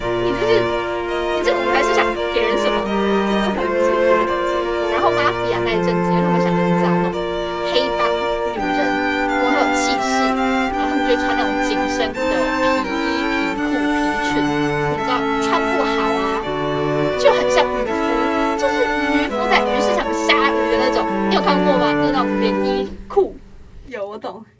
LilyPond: <<
  \new Staff \with { instrumentName = "violin" } { \time 4/4 \tempo 4 = 84 d''4. dis''8 f''4 d''4 | dis''4 c''4 d''2 | c''2 d''2 | g''4 f''4 e''8 f''8 g''4~ |
g''4 a''4 g''4 fis''4~ | fis''4 e''2 d''4~ | d''4 e''4 fis''4 e''8 d''8 | cis''2 d''4 b'4 | }
  \new Staff \with { instrumentName = "flute" } { \time 4/4 ais'2 c''4 ais'4~ | ais'4 c''4. ais'16 a'16 ais'4 | a'2 ais'2 | g'1~ |
g'4 c''4 ais'8 a'4.~ | a'1 | b'4 a'2 b'4 | a'2.~ a'8 g'8 | }
  \new Staff \with { instrumentName = "clarinet" } { \time 4/4 f'1 | g'4 f'2.~ | f'1 | d'2 c'4 d'4~ |
d'4 dis'4 e'4 d'4~ | d'4 cis'2 fis'4~ | fis'4 e'4 d'8 cis'8 b4 | e'2 d'2 | }
  \new Staff \with { instrumentName = "cello" } { \time 4/4 ais,4 ais4 a4 ais8 gis8 | g4 a4 ais4 ais,4 | f2 ais2 | b2 c'4 b4~ |
b4 c'4 cis'4 d'4 | d4 a2 d4 | b4 cis'4 d'4 gis4 | a4. g8 fis8 d8 g4 | }
>>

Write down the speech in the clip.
你这是你这个舞台是想给人什么？真的很解，真的很解。然后 Mafia 那一阵子，因为他们想营造那种 黑帮女人，然后很有气势，然后他们就会穿那种紧身的皮衣、皮裤、皮裙，你知道穿不好啊，就很像渔夫，就是渔夫在鱼市场杀鱼的那种。你有看过吗？就是那种连衣裤，有我懂，